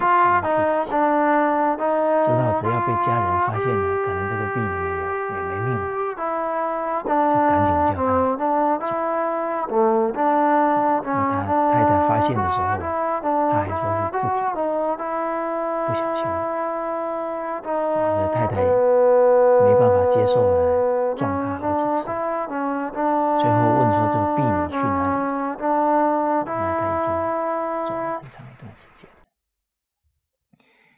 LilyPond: \new Staff \with { instrumentName = "trombone" } { \time 4/4 \tempo 4 = 68 f'8 dis'8 d'4 dis'4 f'4 | g'2. e'4 | d'4 c'8 d'8 e'4 a8 d'8~ | d'8 cis'8 d'4 fis'8 e'8 d'8 e'8 |
fis'8 dis'8 e'2. | dis'4 b2. | cis'8 d'8 e'8 cis'8 d'2 | cis'4 d'4 e'2 | }